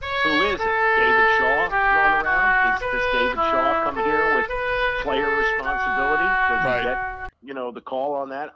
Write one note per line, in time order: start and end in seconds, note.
0.01 0.57 C#5
0.58 1.70 A4
1.70 2.24 G4
2.24 2.80 F#4
2.80 3.35 B4
3.35 3.91 E4
3.95 4.48 A4
4.48 5.04 B4
5.06 5.63 A4
5.64 7.29 F#4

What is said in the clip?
who is it? David Shaw thrown around? Is does David Shaw come here with player responsibility? Does right. he get you know the call on that?